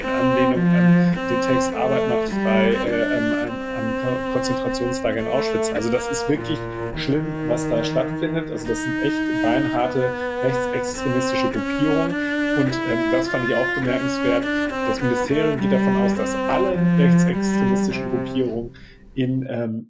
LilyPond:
\new Staff \with { instrumentName = "cello" } { \time 4/4 \tempo 4 = 104 c'4 f4 c'4 a4 | g8. c'16 d'4 c'2~ | c'4 a4 ais4 ais,4 | dis2. dis'4~ |
dis'4 b2 c'4 | cis'4 d'4 e'4 f'4 | cis'4 d'8 c'8 b8 a8 g4 | c'4 f4 g4 c4 | }